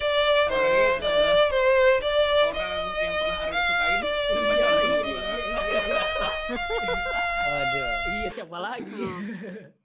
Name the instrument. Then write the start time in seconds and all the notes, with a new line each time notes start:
violin
0.00 D5
0.49 C5
1.01 D5
1.50 C5
2.01 D5
2.53 D#5
3.51 F5
4.02 D5
5.03 D#5
6.55 F5